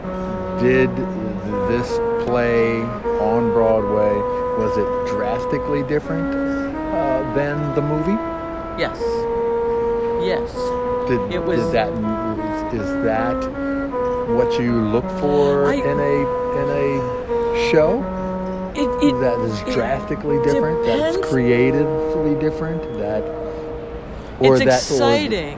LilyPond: \new Staff \with { instrumentName = "bassoon" } { \time 4/4 \tempo 4 = 80 fis2 b8 ais8 gis4 | ais4 b2. | cis'4 dis'4 e'2 | ais2 b4 e4 |
e'8 dis'8 cis'8 c'8 cis'8 b8 ais8 gis8 | fis4 b2 ais4 | fis4 b4 gis4 ais4 | dis1 | }